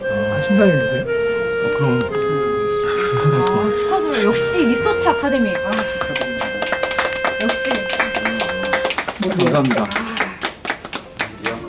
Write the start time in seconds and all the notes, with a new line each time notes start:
0.00 C5
1.05 A#4
2.10 G#4
4.18 A#4
5.25 C5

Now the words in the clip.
아 심사위원이세요? 어 그럼. 아, 축하드려요. 역시 리서치 아카데미. 아, 축하드립니다. 역시. 감사합니다.